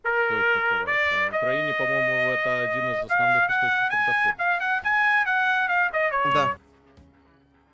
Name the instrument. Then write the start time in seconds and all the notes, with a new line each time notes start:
trumpet
0.04 A#4
0.86 D5
1.32 D#5
3.09 F5
3.48 F#5
3.90 G#5
4.38 F5
4.60 F#5
4.83 G#5
5.25 F#5
5.68 F5
5.92 D#5
6.11 C#5